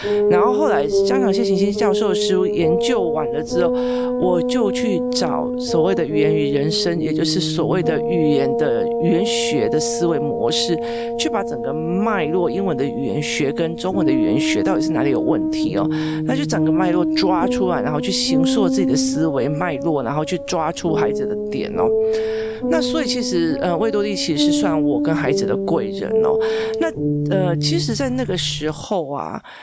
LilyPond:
\new Staff \with { instrumentName = "tuba" } { \time 4/4 \tempo 4 = 69 gis4 g4 gis4 ais4 | b2~ b8 ais8 gis4 | dis4 ais2.~ | ais1 |
dis'2 dis4 dis'4 | b4 c'4 cis'2 | gis4 a4 b4 cis'4 | d'4 g4 a4 d4 | }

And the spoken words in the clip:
然后后来香港谢锡金教授的书研究完了之后，我就去找所谓的。语言与人生，也就是所谓的语言的语言学的思维模式，去把整个脉络，英文的语言学跟中文的语言学到底是哪里有问题哦？那就整个脉络抓出来，然后去形塑自己的思维脉络，然后去抓出孩子的点哦。那所以其实，呃，魏多利其实是算我跟孩子的贵人哦。那呃，其实，在那个时候啊，